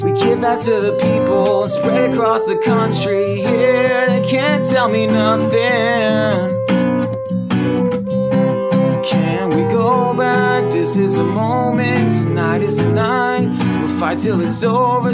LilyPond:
\new Staff \with { instrumentName = "horn" } { \time 4/4 \tempo 4 = 142 g'4 a'8 b'8 c''2 | d''4 a'2 d''4 | c''1~ | c''1~ |
c''2 b'4 c''4~ | c''2 ais'2 | gis'2 g'4 dis'4 | f'4 gis'2. | }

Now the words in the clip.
We give that to the people and spread across the country. Here they can't tell me nothing. Can we go back? This is the moment. Tonight is the night. We'll fight till it's over.